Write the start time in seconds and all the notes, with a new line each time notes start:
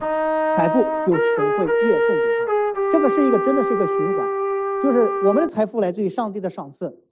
0.01 D#4
1.13 A#4
1.38 G#4
1.67 A#4
2.47 G#4
2.74 G4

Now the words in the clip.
财富就神会越供给他。这个是一个真的是一个循环，就是我们的财富来自于上帝的赏赐。